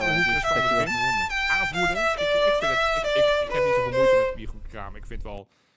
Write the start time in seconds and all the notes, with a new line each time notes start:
0.00 G5
0.43 E5
0.86 A5
1.29 G5
1.73 F5
1.94 E5
2.17 D5
2.61 E5
3.04 D5
3.50 B4
3.92 C5